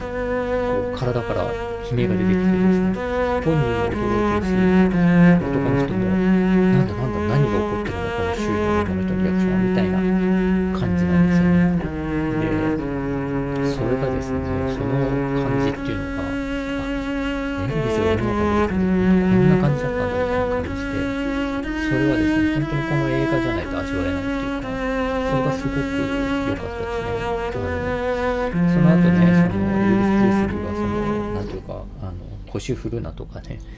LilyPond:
\new Staff \with { instrumentName = "cello" } { \time 4/4 \tempo 4 = 61 b4 ais4 fis4 b8 ais8 | gis8 fis8 f8 cis8 fis4 gis4 | ais8 gis8 fis2 f4 | dis4 cis4 c4 cis4 |
cis'2 a8 gis8 fis4 | b4 cis'4 dis'4 e'4 | cis'4 c'4 cis'4 ais4 | b4 f4 g4 gis4 | }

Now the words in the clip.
こう体から悲鳴が出てきてですね本人も驚いてるし男の人もなんだなんだ何が起こってるんだこの周囲の女の人のリアクションはみたいな感じなんですよね。でそれがですねもうその感じっていうのがあエルビスが世の中に出てきた時に本当こんな感じだったんだみたいな感じでそれはですね本当にこの映画じゃないと味わえないっていうかそれがすごく良かったですね。あのその後ね、そのエルビス・プレスリーは、その、なんていうか、あの、腰振るなとかね、